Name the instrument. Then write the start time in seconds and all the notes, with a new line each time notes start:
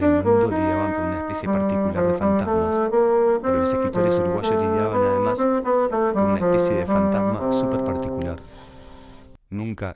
bassoon
0.00 D4
0.23 A#3
0.49 D#4
1.45 G3
1.94 F3
2.19 G3
2.44 A3
2.90 A#3
3.42 C4
3.93 F3
4.41 A3
4.91 B3
5.37 C4
5.64 B3
5.90 A3
6.13 G3
6.39 F3
6.86 G3
7.37 C3